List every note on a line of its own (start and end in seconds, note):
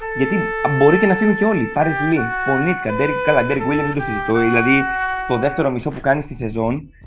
0.00 1.78 A4
1.78 2.14 G4
2.15 2.87 F#4
2.87 3.58 B4
3.58 3.95 A4
3.98 4.33 G4
4.33 5.78 F#4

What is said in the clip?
Γιατί μπορεί και να φύγουν και όλοι. Πάρις Λι, Πονίτκα, Ντέρικ, καλά, Ντέρικ Γουίλιαμς δεν το συζητώ. Δηλαδή το δεύτερο μισό που κάνει στη σεζόν